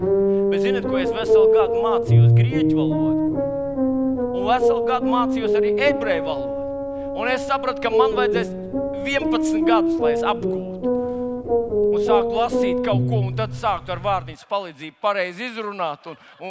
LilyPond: \new Staff \with { instrumentName = "tuba" } { \time 4/4 \tempo 4 = 144 g2 c'8 ais8 a4 | ais4 ais,4 dis4 dis'4 | cis'4 c'4 b4 ais4 | c'4 gis4 cis'2~ |
cis'2. a8 gis8 | fis4 cis'4 dis'4 e'4 | ais4 fis4 b4. ais8 | gis4 ais4 b4 b,4 | }